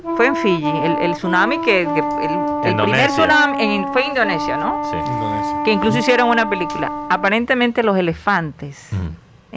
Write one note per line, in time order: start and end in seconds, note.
0.00 0.59 E4
0.59 1.18 D4
1.19 1.78 E4
1.80 2.98 D4
2.98 4.17 C#4
4.17 7.29 D4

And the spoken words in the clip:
fue en Fiji, el, el tsunami que, que el, el primer tsunami en, fue en Indonesia, ¿no? Sí. Indonesia. Que incluso hicieron una película. Aparentemente los elefantes Mm.